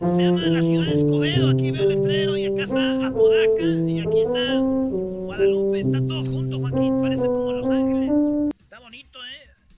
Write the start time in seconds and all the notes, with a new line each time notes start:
0.01 F3
0.41 E3
0.86 D3
1.34 C3
1.77 G3
2.69 C4
3.14 A3
3.59 E3
4.05 A3
4.24 B3
4.47 C4
4.90 F#3
5.37 G3
5.81 C3
6.72 C4
7.17 B3
7.62 C4
8.07 D4